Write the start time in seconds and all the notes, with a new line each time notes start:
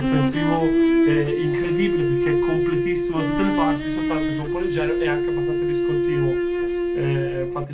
0.00 C4
0.32 D4
0.59 E4
1.26 F4
3.16 D4
3.79 D#4
4.46 F4